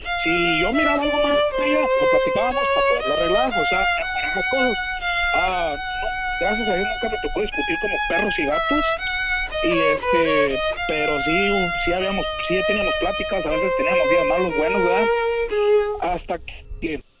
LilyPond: \new Staff \with { instrumentName = "violin" } { \time 4/4 \tempo 4 = 120 f''4. e''8 d''4 c''4~ | c''4 cis''4 dis''4 f''4 | fis''2 f''4 fis''4~ | fis''2. gis''4~ |
gis''4 e''4 fis''4 dis''8 cis''8 | b'8 cis''8 dis''8 f''2~ f''8 | dis''2. c''4~ | c''4 ais'2 gis'4 | }